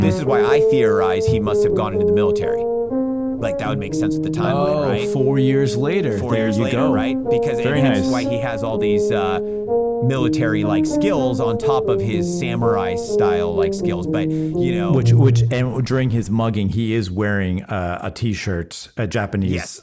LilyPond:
\new Staff \with { instrumentName = "tuba" } { \time 4/4 \tempo 4 = 124 fis8 gis8 a2 gis8 fis8 | gis4 ais4 c'4 cis'8 cis8 | dis4 f8 fis8 gis2~ | gis4 cis'4 c'4 ais4 |
c'4 cis'4 gis2 | ais4 dis4 dis'8 d'8 c'8 ais8 | a8 g8 f4 ais4 gis4 | g8 f8 dis4 f4 ais,4 | }